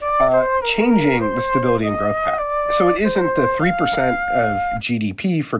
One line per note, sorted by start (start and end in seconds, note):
0.00 0.30 D5
0.32 0.61 C5
0.61 1.20 A#4
1.20 1.80 C5
1.81 2.38 D#5
2.38 2.98 D5
3.03 3.59 C5
3.59 4.79 F5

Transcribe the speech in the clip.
uh, changing the Stability and Growth Pact so it isn't the 3% of GDP for